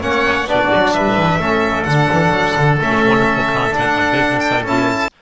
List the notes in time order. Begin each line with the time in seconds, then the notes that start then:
0.00 A#3 C#4 C#5 F#5
0.46 B3 D4 F#4 D5
0.73 F#3
0.93 G3 B4 E5
1.17 E3
1.38 A3 C#4 A4
1.83 D3 D4 F#5
2.12 E3
2.29 F#3
2.56 D3
2.81 A3 C#4 E5
3.71 D4 F#5
4.39 G5
4.63 C#4 E4 A5